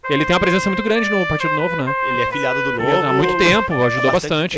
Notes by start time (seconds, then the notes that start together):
0.03 C5
0.94 D5
1.40 C5
1.59 B4
1.86 C5
2.31 B4
2.79 A4
3.22 C5
3.70 D5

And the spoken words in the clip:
Ele tem uma presença muito grande no Partido Novo, né? Ele é filiado do Novo. Há muito tempo, ajudou bastante- bastante.